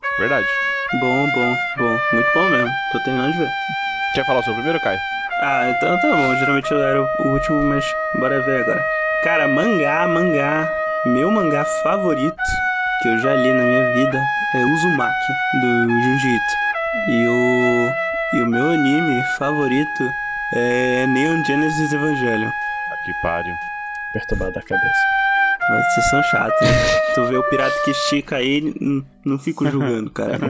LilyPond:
\new Staff \with { instrumentName = "trumpet" } { \time 4/4 \tempo 4 = 68 cis''4 f''4 d''4 g''4~ | g''2 f''4. dis''8~ | dis''1~ | dis''2 fis''4 dis''4 |
gis''4 fis''4 gis''4 e''4~ | e''4 fis''4 gis''2~ | gis''1 | g''4 f''4 dis''4 d''4 | }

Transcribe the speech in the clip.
Verdade. Bom, bom, bom. Muito bom mesmo. Tô terminando de ver. Quer falar o seu primeiro, Caio? Ah, então tá bom. Geralmente eu era o último, mas bora ver agora. Cara, mangá, mangá. Meu mangá favorito que eu já li na minha vida é Uzumaki, do Junji Ito. E o, e o meu anime favorito é Neon Genesis Evangelion. Aqui pariu. Perturbado da cabeça. Mas vocês são chatos, né? tu vê o pirata que estica aí, não fico julgando, O cara.